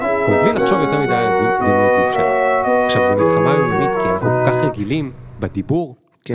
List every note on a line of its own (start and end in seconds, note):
0.00 0.27 C#4
0.00 0.27 E4
0.00 0.54 G#4
0.00 0.53 E5
0.27 0.53 B3
0.27 0.55 D#4
0.54 0.81 A#3
0.54 1.07 C#4
0.54 0.79 F#4
0.54 1.60 F#5
0.79 1.05 G#3
0.79 1.05 G#4
1.05 1.57 F#3
1.05 3.18 F#4
1.05 1.59 A#4
1.59 2.13 B3
1.59 2.12 B4
1.59 2.13 D#5
2.12 2.65 A#3
2.12 2.65 C#5
2.12 2.63 E5
2.63 3.17 B3
2.63 3.69 B4
2.63 3.16 D#5
3.17 3.69 E3
3.17 3.70 G#4
3.17 4.20 C#5
3.69 4.21 F#3
3.69 3.95 F#4
3.69 4.22 A#4
3.95 4.21 E4
4.20 4.74 B2
4.20 4.76 D#4
4.20 4.75 F#4
4.20 4.73 B4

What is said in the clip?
מבלי לחשוב יותר מדי על דימוי גוף שלה. עכשיו, זו מלחמה יומיומית, כי אנחנו כל כך רגילים בדיבור, כן.